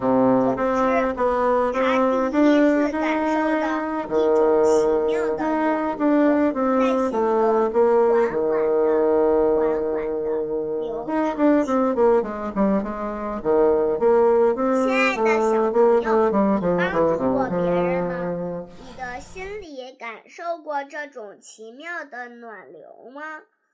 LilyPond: \new Staff \with { instrumentName = "bassoon" } { \time 4/4 \tempo 4 = 103 c4 c'4 b4 c'4 | d'4 dis'2 dis4~ | dis4~ dis16 dis'4 d'4 c'8.~ | c'16 a4 ais4 dis4.~ dis16~ |
dis2. dis'8 d'8 | c'8 ais8 gis8 g8 gis4 dis4 | ais4 c'4 a4 ais8 a8 | g8 f8 e8 c8 f2 | }